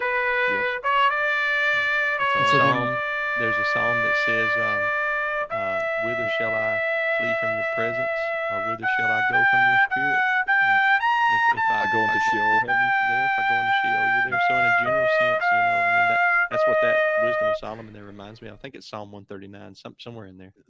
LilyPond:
\new Staff \with { instrumentName = "trumpet" } { \time 4/4 \tempo 4 = 109 b'4. cis''8 d''2 | cis''4 d''2.~ | d''2 e''2~ | e''1 |
fis''4 g''4 fis''4 g''4 | ais''4 a''2 g''4~ | g''2 f''4 dis''4 | f''2 dis''2 | }